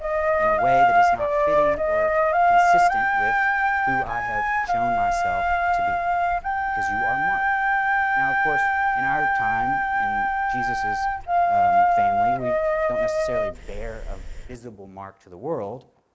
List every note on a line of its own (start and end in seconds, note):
0.00 0.58 D#5
0.58 1.16 F5
1.18 1.76 D5
1.76 2.32 D#5
2.32 2.88 F5
2.88 4.05 G5
4.08 4.66 G#5
4.67 6.41 F5
6.42 11.23 G5
11.25 12.38 F5
12.38 13.54 D#5